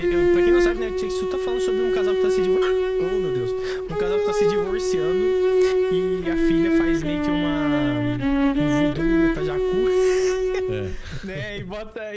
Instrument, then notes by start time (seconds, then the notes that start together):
viola
0.00 F4
0.75 F#4
3.90 G#4
4.65 F#4
6.23 E4
7.02 D4
8.19 C#4
8.55 D4
8.98 E4
9.36 F#4